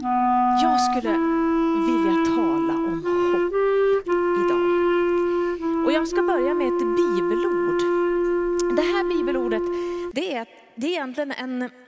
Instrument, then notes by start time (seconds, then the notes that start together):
clarinet
0.00 B3
1.02 E4
3.01 F4
3.50 G4
4.06 F4
5.57 E4
6.08 F4